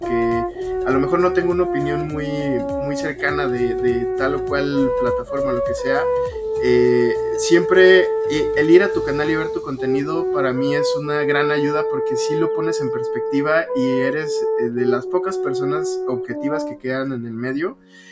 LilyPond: \new Staff \with { instrumentName = "horn" } { \time 4/4 \tempo 4 = 114 f'4 fis'2 f'4 | cis'2 fis'2~ | fis'4 b'4 cis''4 b'4 | a'1~ |
a'2~ a'8 g'8 fis'4 | b'4 a'2.~ | a'2 b'4 a'4 | g'8 fis'2~ fis'8 d'4 | }